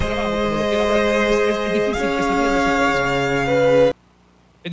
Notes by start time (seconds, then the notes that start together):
0.00 G#3 G#4 C5 D#5
1.93 C#4 C#5 F5
2.94 C#3
3.46 B4